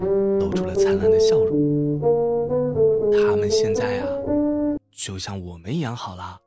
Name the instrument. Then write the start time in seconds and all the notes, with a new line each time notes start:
tuba
0.00 G3
0.51 F#3
0.74 G3
1.01 A3
1.50 D3
2.02 A#3
2.49 B3
2.74 A3
3.00 G#3
3.49 A3
3.75 B3
4.00 C#4
4.26 D4